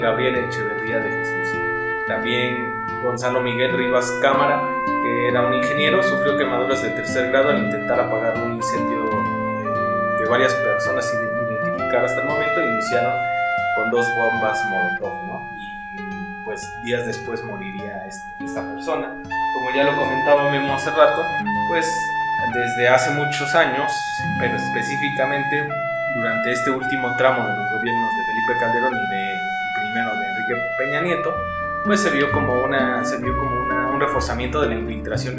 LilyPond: \new Staff \with { instrumentName = "trumpet" } { \time 4/4 \tempo 4 = 56 a'2. b'4 | c''4 d''4 e''2 | c''4 d''2 e''4 | f''4 g''4 gis''2~ |
gis''2 a''4 gis''4 | a''4 fis''4 gis''2 | e''4 fis''4 a''4 fis''4~ | fis''8 e''8 d''2 cis''4 | }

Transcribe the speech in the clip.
Gabriel Echeverría de Jesús. También Gonzalo Miguel Rivas Cámara, que era un ingeniero, sufrió quemaduras de tercer grado al intentar apagar un incendio eh, que varias personas identificadas hasta el momento iniciaron con dos bombas Molotov, ¿no? Y pues días después moriría esta persona. Como ya lo comentaba Memo hace rato, pues desde hace muchos años, pero específicamente durante este último tramo de los gobiernos de Felipe Calderón y del primero de Enrique Peña Nieto, pues se vio como, una, se vio como un reforzamiento de la infiltración